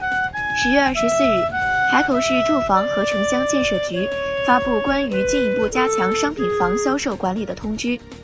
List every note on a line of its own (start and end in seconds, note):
0.00 0.30 F#5
0.32 0.92 G#5
0.94 1.51 E5
1.51 2.11 F#5
2.11 2.71 E5
2.72 3.92 D5
3.93 5.10 C#5
5.10 5.70 B4
5.72 6.32 A4
6.36 6.96 G#4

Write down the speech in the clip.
十月二十四日，海口市住房和城乡建设局发布关于进一步加强商品房销售管理的通知，